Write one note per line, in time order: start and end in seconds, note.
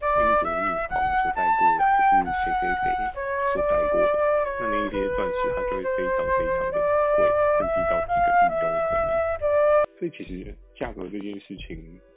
0.01 0.44 D5
0.44 0.88 E5
0.89 1.34 F#5
1.35 1.78 A5
1.78 2.23 G5
2.24 3.13 F#5
3.14 3.56 C#5
3.56 4.44 D5
4.44 4.89 C#5
4.92 5.81 B4
5.83 6.72 C5
6.72 7.60 D5
7.60 8.05 E5
8.07 8.49 F5
8.49 9.38 E5
9.41 9.84 D5